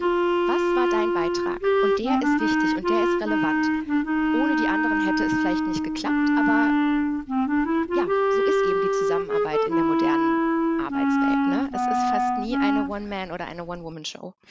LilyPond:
\new Staff \with { instrumentName = "clarinet" } { \time 4/4 \tempo 4 = 149 f'1 | g'4 c'8 d'8 dis'4 f'4 | dis'4. d'8 dis'2~ | dis'2. d'4~ |
d'2 c'8 d'8 e'8 f'8 | g'2. gis'8 a'8 | e'2. cis'4~ | cis'4 b2 cis'4 | }